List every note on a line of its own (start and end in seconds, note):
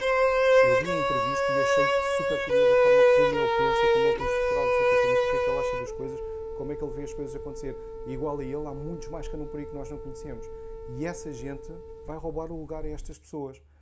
0.00 0.83 C5
0.85 2.49 C#5
2.49 3.32 B4
3.33 4.16 A#4
4.19 5.86 B4
5.86 12.11 A4